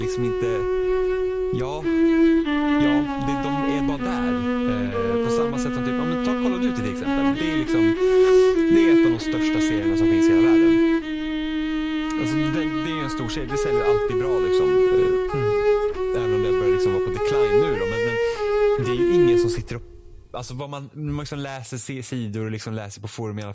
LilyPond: \new Staff \with { instrumentName = "viola" } { \time 4/4 \tempo 4 = 98 fis'2. e'4 | d'4 cis'4. b4. | ais4 b2~ b8 cis'8 | dis'8 e'8 fis'4 e'4 dis'4 |
e'2 dis'2~ | dis'2 gis'4 fis'4~ | fis'4 gis'4 fis'2 | gis'4 ais'4 gis'8. fis'16 f'4 | }